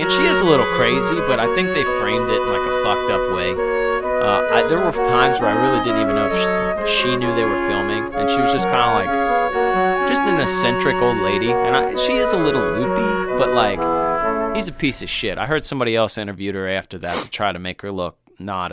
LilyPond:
<<
  \new Staff \with { instrumentName = "flute" } { \time 4/4 \tempo 4 = 131 cis''1 | dis''2.~ dis''8. cis''16~ | cis''8. dis''4. e''8 fis''4 gis''16~ | gis''8. e''4 dis''4. cis''8.~ |
cis''4.~ cis''16 f''4 fis''4 f''16~ | f''8. fis''4 gis''4 ais''4~ ais''16~ | ais''4 fis''4 dis''4 cis''4~ | cis''4 dis''4 gis'4 a'4 | }
  \new Staff \with { instrumentName = "oboe" } { \time 4/4 ais'4 b'4 ais'8 b'8 cis''4~ | cis''8 b'2.~ b'16 cis''16~ | cis''8. b'2 cis''4 dis''16~ | dis''4~ dis''16 cis''4. c''4 gis'16~ |
gis'4.~ gis'16 cis''2~ cis''16~ | cis''1~ | cis''2~ cis''8 b'4. | ais'4 b'4 e'2 | }
  \new Staff \with { instrumentName = "clarinet" } { \time 4/4 fis'4 gis'2 fis'4~ | fis'1~ | fis'4.~ fis'16 gis'4 fis'4 dis'16~ | dis'8. e'8 gis'8 a'4 gis'8 fis'8 f'16~ |
f'4.~ f'16 gis'4 ais'4 gis'16~ | gis'8. fis'4. f'8 fis'4~ fis'16~ | fis'2~ fis'8 gis'16 a'16 gis'4 | fis'2 b4 a4 | }
  \new Staff \with { instrumentName = "bassoon" } { \time 4/4 fis4. f8 fis8 gis8 ais8 fis8 | b2.~ b8. ais16~ | ais8. b4 ais8 gis8 ais4 c'16~ | c'8. cis'4 fis4 gis4 cis16~ |
cis4.~ cis16 cis'4 fis8 ais8 cis'16~ | cis'16 b8 ais8 fis8 cis'4 fis4~ fis16~ | fis4 ais4 b4 e4 | fis4 b,4 e4 cis4 | }
>>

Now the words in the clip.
And she is a little crazy, but I think they framed it in like a fucked up way. Uh, I, there were times where I really didn't even know if she, she knew they were filming, and she was just kind of like, just an eccentric old lady. And I, she is a little loopy, but like, he's a piece of shit. I heard somebody else interviewed her after that to try to make her look not